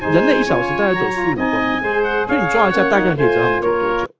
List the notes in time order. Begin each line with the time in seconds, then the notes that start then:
0.00 G#3 D#4 C5 G#5
0.45 C#4 F4 C#5
0.90 F#3 F#4 A#5
1.13 F4
1.36 C4 D#4 D#5 G#5
1.81 G#3 G#4 C5
2.03 F#5
2.27 C#4 C#5 F5
2.69 A#3 C#4 F#5
2.92 D#4
3.15 A3 F4 C5 G#5
3.60 A#3 A#4 C#5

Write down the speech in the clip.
人类一小时大概走四五公里，所以你抓一下，大概可以知道他们走多久。